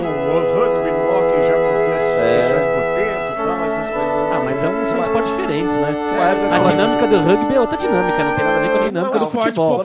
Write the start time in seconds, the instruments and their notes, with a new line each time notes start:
0.00 bassoon E3, trombone B3, violin G#4 E5
3.35 bassoon A3, trombone C#4, violin A4
3.91 bassoon B3, trombone D4
4.47 bassoon C#4, trombone E4
5.00 bassoon A3, trombone C#4
5.57 bassoon D4, trombone D4, violin F#5
7.78 bassoon A#3, violin A#4 G5
8.35 bassoon A3, violin C5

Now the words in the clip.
no rugby, no hockey já acontece É. suspensões por tempo tal, essas coisas assim. Ah, mas é um, são Uma- esportes diferentes, né? que a dinâmica do rugby é outra dinâmica, não tem nada a ver com a não dinâmica é um do esporte futebol.